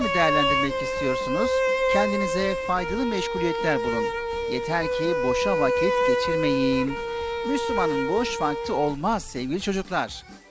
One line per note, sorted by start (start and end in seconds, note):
0.00 0.68 C#5
0.68 2.75 C5
2.76 4.79 A#4
4.79 6.86 B4
6.88 8.95 A#4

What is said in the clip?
mi değerlendirmek istiyorsunuz? Kendinize faydalı meşguliyetler bulun. Yeter ki boşa vakit geçirmeyin. Müslümanın boş vakti olmaz sevgili çocuklar.